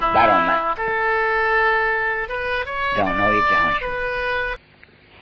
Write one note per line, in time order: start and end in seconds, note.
0.00 0.76 E4
0.77 2.29 A4
2.29 2.65 B4
2.65 3.03 C#5
3.06 3.81 D5
3.81 4.56 B4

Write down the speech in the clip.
برآمد. دانای جهان شد.